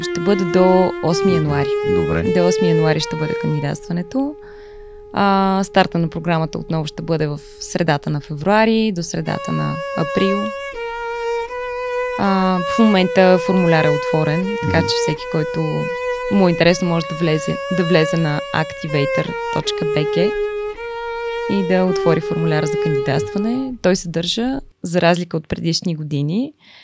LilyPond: \new Staff \with { instrumentName = "violin" } { \time 4/4 \tempo 4 = 81 f'4. g'8 gis'4 a'4 | ais'4 gis'2.~ | gis'1~ | gis'8 cis''2 ais'4 b'8~ |
b'8 cis''4 b'2 ais'8~ | ais'8 b'2 cis''4.~ | cis''4. c''8 ais'8 gis'4. | ais'4. g'8 gis'2 | }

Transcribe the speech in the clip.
Ще бъде до 8 януари. Добре. До 8 януари ще бъде кандидатстването. А, старта на програмата отново ще бъде в средата на февруари до средата на април. А, в момента формуляр е отворен, така mm-hmm. че всеки, който му е интересно, може да влезе, да влезе на activator.bg и да отвори формуляра за кандидатстване. Той съдържа, за разлика от предишни години,